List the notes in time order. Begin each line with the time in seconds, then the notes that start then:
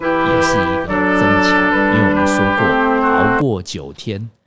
0.00 E3 E4 G4 B4
0.86 F#3 D4 A4 D5
1.71 G3 B4
2.15 G4
2.56 A3 C4 C5
3.01 F#4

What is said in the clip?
也是一个增强，因为我们说过，熬过九天，